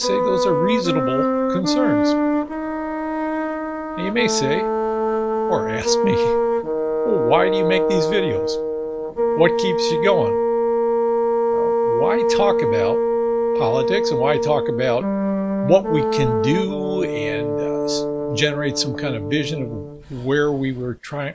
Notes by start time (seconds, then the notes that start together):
0.00 B3
0.83 C4
1.62 D4
2.49 D#4
4.15 A3
5.83 A#3
6.62 D#3
9.15 A#3
14.99 G3
15.82 A3
16.65 D3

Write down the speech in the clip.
say those are reasonable concerns. Now you may say, or ask me, well, why do you make these videos? What keeps you going? Why talk about politics and why talk about what we can do and uh, generate some kind of vision of where we were trying